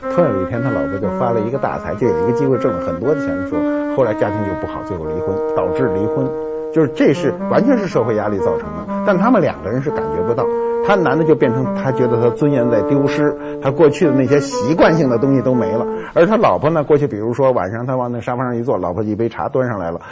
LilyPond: \new Staff \with { instrumentName = "bassoon" } { \time 4/4 \tempo 4 = 120 c'4 cis'4 fis4 gis4 | ais4 c'4 cis'4 d'4 | dis'2 dis2~ | dis2~ dis16 f8 g4 gis16~ |
gis8. ais8 gis8 g4 gis4 a16~ | a8. ais2 a8 g8 a16~ | a8. d2.~ d16 | d'8 cis'8 b8 a8 gis4 a4 | }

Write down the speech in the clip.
突然有一天，他老婆就发了一个大财，就有一个机会挣了很多钱的时候，后来家庭就不好，最后离婚，导致离婚。就是这是完全是社会压力造成的，但他们两个人是感觉不到。他男的就变成他觉得他尊严在丢失，他过去的那些习惯性的东西都没了。而他老婆呢，过去比如说晚上他往那沙发上一坐，老婆一杯茶端上来了。